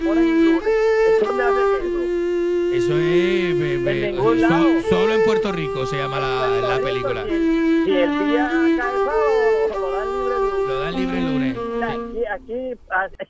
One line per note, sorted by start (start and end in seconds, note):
0.00 0.61 E4
0.61 1.21 A4
1.24 1.80 G4
1.80 4.22 F4
4.24 4.83 E4
4.83 5.44 A4
5.47 7.29 G4
7.29 7.88 E4
7.88 8.49 D4
8.49 8.80 E4
8.82 9.10 G4
9.10 9.71 A4
9.73 10.92 G4
10.92 11.53 C4
11.55 12.15 A#3